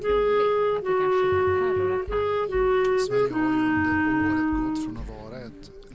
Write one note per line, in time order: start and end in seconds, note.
0.00 0.82 G#4
0.82 2.04 F#4
2.07 2.48 G#4
2.48 3.07 F#4
3.07 3.27 G#4
3.30 4.93 D#4